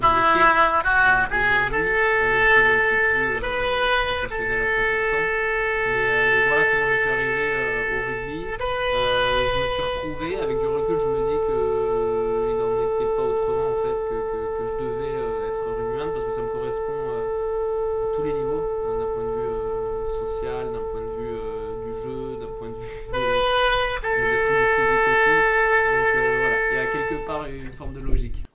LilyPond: \new Staff \with { instrumentName = "oboe" } { \time 4/4 \tempo 4 = 70 e'4 fis'8 gis'8 a'2 | b'4 a'2.~ | a'2 b'2 | a'1~ |
a'1~ | a'1~ | a'2. b'4 | a'1 | }